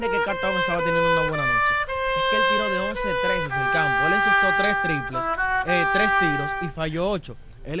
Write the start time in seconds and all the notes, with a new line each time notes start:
0.00 A#4
0.28 C5
0.78 B4
1.32 D5
1.87 C5
2.95 B4
3.49 G4
5.12 E4
5.37 F#4
5.67 G4